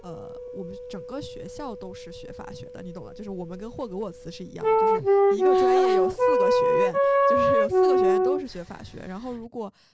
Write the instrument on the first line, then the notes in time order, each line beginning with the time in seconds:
saxophone
0.00 B4
4.60 A4
5.02 G4
5.35 F#4
6.17 B4
6.91 C#5
7.67 F#4